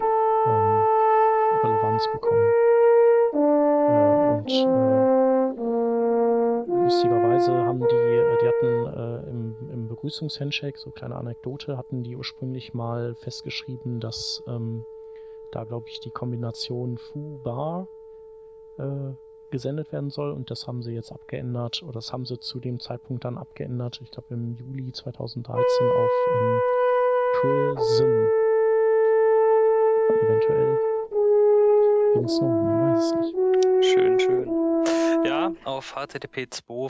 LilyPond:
\new Staff \with { instrumentName = "horn" } { \time 4/4 \tempo 4 = 54 a'2 ais'4 d'4 | c'4 ais4 f'4 ais'4 | a'1~ | a'1~ |
a'1~ | a'2. b'4~ | b'4 a'2. | gis'4 e'4 fis'4 e'4 | }